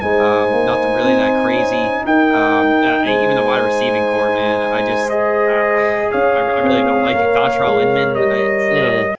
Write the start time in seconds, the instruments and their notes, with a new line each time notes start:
0.00 tuba G#3, trombone D#4, horn C5, trumpet G#5
0.52 tuba A#3
1.03 tuba C4
1.52 tuba C#4
2.04 tuba D#4, horn A#4, trumpet G5
3.04 tuba G#3, horn C5, trumpet G#5
5.09 trombone G#4, trumpet D#5
6.10 tuba C#4, horn C#5, trumpet F5
6.61 tuba C4
7.12 tuba A#3, trombone A#4
7.66 tuba G#3
8.14 tuba G3, trumpet D#5